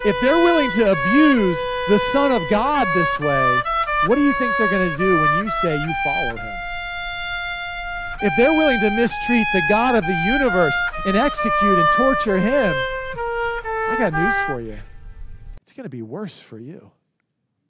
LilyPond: \new Staff \with { instrumentName = "oboe" } { \time 4/4 \tempo 4 = 132 b'2 cis''4 b'4~ | b'2 cis''4 d''4 | e''8 d''8 cis''2 d''4 | e''8 f''8 g''4 f''2~ |
f''2 g''2 | gis''2 g''4 f''4 | dis''4 d''2 c''4~ | c''4 ais'4 a'4 g'4 | }